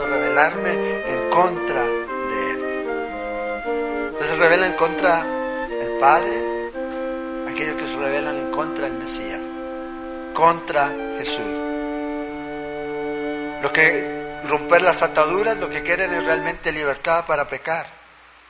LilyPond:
<<
  \new Staff \with { instrumentName = "trumpet" } { \time 4/4 \tempo 4 = 116 f''4 dis''2 d''4 | c''4 dis''8 f''2~ f''8 | dis''4 g''4 a''4 ais''4~ | ais''4 g''2.~ |
g''1~ | g''8. a''8 g''8 fis''2~ fis''16~ | fis''1~ | fis''2. a''4 | }
  \new Staff \with { instrumentName = "horn" } { \time 4/4 d''8 c''8 ais'4 c''4 ais'4 | g'2 c''4 ais'8 gis'8 | g'4 ais'4 c''4 d''4~ | d''4 c''2.~ |
c''1~ | c''8. a'2.~ a'16~ | a'1~ | a'1 | }
  \new Staff \with { instrumentName = "viola" } { \time 4/4 a'4 g'4 f'2 | dis'2. d'4 | dis'2. f'4~ | f'4 e'2.~ |
e'1~ | e'4.~ e'16 d'2~ d'16~ | d'1~ | d'2. fis'4 | }
  \new Staff \with { instrumentName = "bassoon" } { \time 4/4 d'4 g4 a4 ais4 | c'4. ais8 gis4 ais4 | dis4 dis'8 d'8 c'4 ais4~ | ais4 c'2.~ |
c'1~ | c'8. cis'4 d'2 d16~ | d1~ | d2. d'4 | }
>>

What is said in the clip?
de rebelarme en contra de Él. Entonces se revela en contra el Padre, aquellos que se rebelan en contra del Mesías, contra Jesús. Lo que romper las ataduras, lo que quieren es realmente libertad para pecar.